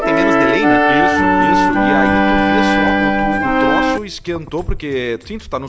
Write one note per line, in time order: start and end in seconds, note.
0.00 0.59 C#4
0.00 0.58 E4
0.00 1.70 A4
0.00 0.57 E5
0.59 3.42 D4
0.59 1.16 D4
0.59 1.15 F#5
1.15 1.73 F#3
1.15 1.71 A5
1.73 3.42 G3
1.73 3.40 B4
1.73 3.98 G5
3.40 3.98 C4
3.40 3.98 D#4
3.40 3.97 C5